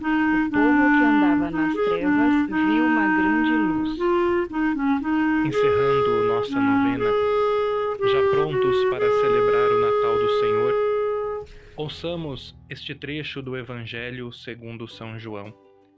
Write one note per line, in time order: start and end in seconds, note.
0.00 0.49 D#4
0.49 1.49 D4
1.49 1.74 D#4
1.74 1.99 G#4
1.99 2.48 D4
2.48 3.96 D#4
3.96 4.46 F4
4.50 4.75 D#4
4.75 5.00 C#4
5.00 5.50 D#4
5.50 6.48 G#4
6.48 6.96 C#4
6.96 7.96 G#4
7.98 8.48 G4
8.48 8.96 F#4
8.96 11.46 G#4